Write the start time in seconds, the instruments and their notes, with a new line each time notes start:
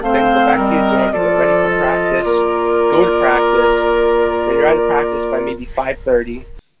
0.00 bassoon A3, clarinet C4, oboe C5, flute F5
0.56 bassoon G3, oboe A#4, flute D#5
1.12 bassoon F3, clarinet F4, oboe A4, flute D5
1.69 flute D#5
2.23 bassoon A#3, oboe A#4, flute D5